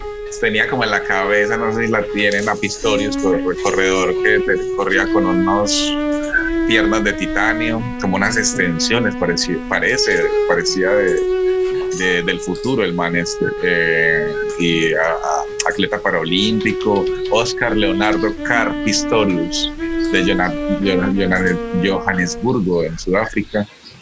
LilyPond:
\new Staff \with { instrumentName = "viola" } { \time 4/4 \tempo 4 = 85 gis'1 | cis'4 fis'2 e'4 | d'4 e'4 dis'4 b4~ | b2 gis'4 fis'4~ |
fis'4 gis'2.~ | gis'2. fis'4~ | fis'4 e'4 d'2 | e'4 d'8 c'8 ais2 | }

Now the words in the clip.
tenía como en la cabeza, no sé si la tienen, a Pistorius, corredor que corría con unos piernas de titanio, como unas extensiones, parece, parece parecía de, del futuro el man este, eh, y atleta paralímpico, Oscar Leonardo Carr Pistorius, de Johannesburgo, en Sudáfrica